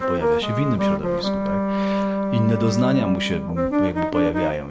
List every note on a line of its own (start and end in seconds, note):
0.00 0.20 C4
0.21 0.41 A#3
0.41 0.77 G#3
0.77 0.97 G3
1.02 1.22 F3
1.22 3.53 G3
3.54 3.70 C4
3.70 3.90 D4
3.94 4.12 D#4
4.12 4.32 D4
4.33 4.53 D#4